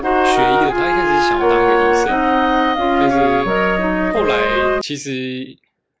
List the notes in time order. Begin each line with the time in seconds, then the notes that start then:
0.00 D#4 F#4 C5 F#5
0.34 A#4
0.68 F4 G#4 G#5
1.38 A#3 C#5 F#5
2.07 C4 D#4 D#5
2.74 C#4 F4 F5
3.09 G#4 C#5
3.45 F#3 A#4 D#5
3.78 D#4
4.14 G#3 G#4 C5
4.49 F#4